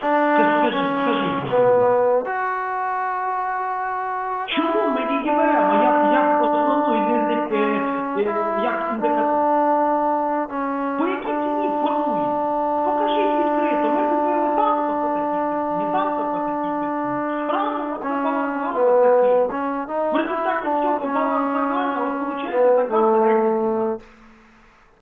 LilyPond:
\new Staff \with { instrumentName = "trombone" } { \time 4/4 \tempo 4 = 80 d'4 cis'4 b4 fis'4~ | fis'2 e'4 d'4~ | d'2 cis'4 e'4 | d'2 cis'4 d'4~ |
d'1~ | d'1 | cis'4 b4 cis'8 dis'8 e'8 d'8 | cis'2 b8 a4. | }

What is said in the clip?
Ска- Скажіть, скажіть мені, будь ласка. Чому ми її беремо як, як основну е, е, як індикатив? По якій ціні формується? Покажіть відкрито, ми купили там-то по такій-то ціні, там-то по такій-то ціні. Разом оце баланс газу такий. В результаті цього балансу газу от виходить така середня ціна.